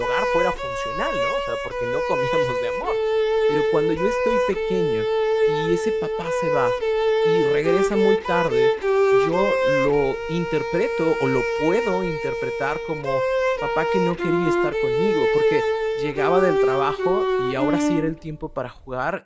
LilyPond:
\new Staff \with { instrumentName = "violin" } { \time 4/4 \tempo 4 = 106 b'4 cis''2 b'4~ | b'4 a'2 b'4 | a'2. b'4 | a'4. g'8 a'8 b'8 a'8 g'8~ |
g'8 c''4 ais'2~ ais'8~ | ais'2. c''4 | ais'4 f'4 a'2~ | a'8 g'4. fis'4 d'4 | }